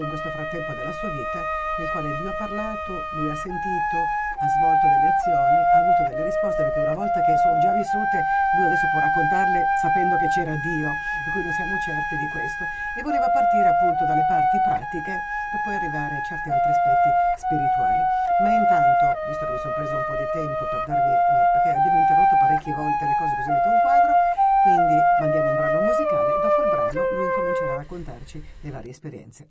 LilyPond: \new Staff \with { instrumentName = "flute" } { \time 4/4 \tempo 4 = 69 dis''1 | gis''4 g''4 f''4 dis''4 | f''4 g''2. | gis''2. f''4 |
fis''4 gis''2 f''4 | fis''4 f''4 dis''2 | f''4 g''4 gis''4 f''4 | g''8 f''8 dis''4 d''4 c''4 | }